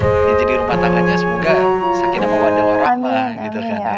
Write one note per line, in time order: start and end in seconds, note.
0.00 0.70 G#3
0.00 1.44 G#4
0.00 0.72 C5
0.00 0.71 D#5
0.71 1.43 F3
0.71 2.16 C#5
0.71 1.44 G#5
1.45 2.17 F#3
1.45 1.81 F#4
1.45 2.17 A#5
1.81 2.17 F4
2.16 2.86 G#3
2.16 2.86 D#4
2.16 2.86 C5
2.16 2.86 G#5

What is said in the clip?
ya jadi rumah tangganya semoga sakinah mawaddah warahmah gitu amin kan ya.